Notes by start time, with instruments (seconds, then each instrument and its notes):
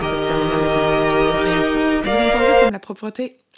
0.00 cello D#3, viola G4, violin A#4 D#5
1.36 cello D#4
2.04 cello A#3, viola A#4, violin D5 F5
2.37 violin C5